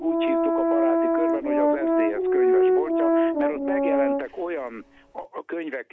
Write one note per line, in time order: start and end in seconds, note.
0.00 1.41 E4
1.43 1.77 D4
1.77 2.12 E4
2.15 2.85 F#4
2.85 3.34 E4
3.34 3.52 D4
3.54 4.24 C#4